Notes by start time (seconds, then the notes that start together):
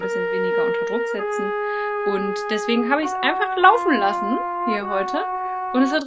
0.00 A#4
1.18 G#4
3.02 F#4
3.59 F4
4.80 F#4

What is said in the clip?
bisschen weniger unter Druck setzen. Und deswegen habe ich es einfach laufen lassen hier heute. Und es hat